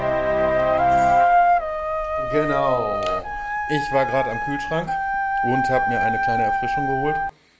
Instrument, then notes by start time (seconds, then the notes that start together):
flute
0.00 D#5
0.78 F5
1.59 D#5
3.22 G#5
4.86 G5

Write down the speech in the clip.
Genau. Ich war gerade am Kühlschrank und habe mir eine kleine Erfrischung geholt.